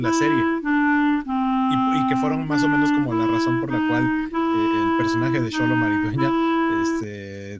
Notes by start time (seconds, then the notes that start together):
0.00 E4
0.61 D4
1.25 C4
2.47 D4
3.08 E4
3.66 D#4
4.31 E4
5.50 D#4
6.14 E4